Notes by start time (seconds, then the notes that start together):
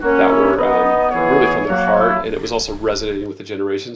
0.00 A#3 C#4 F#4 C#5
0.28 E4
0.55 B3 D#4 D#5
1.10 E3 G#4 C#5
1.67 F#3 A#3 F#4
1.98 E4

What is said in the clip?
that were um, really from their heart and it was also resonating with the generation.